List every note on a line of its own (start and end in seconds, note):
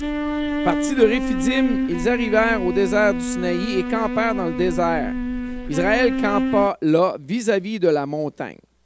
0.00 0.95 D4
0.95 1.90 C4
1.91 5.71 B3
5.71 6.67 C4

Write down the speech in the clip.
Partis de Réphidim, ils arrivèrent au désert du Sinaï et campèrent dans le désert. Israël campa là, vis-à-vis de la montagne.